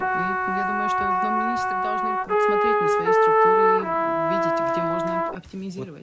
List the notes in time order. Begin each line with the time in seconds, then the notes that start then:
0.00 F#4
2.29 G#4
3.04 A4
3.81 E4